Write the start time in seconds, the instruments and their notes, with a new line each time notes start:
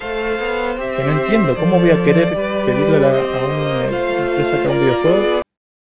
0.00 cello A3, viola A4, violin C5 F5
0.39 cello B3
0.77 cello C4, viola G4, violin E5
1.55 cello F3, viola A4, violin D5
2.33 cello G3, viola G4, violin B4
3.11 cello C4, violin C5 D#5
3.50 cello A#3
3.88 cello A3, viola F4, violin F5
4.67 cello A#3, violin A#4 D5
5.05 cello B3, violin G#4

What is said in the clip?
Es que no entiendo cómo voy a querer pedirle a, la- a una empresa que haga un videojuego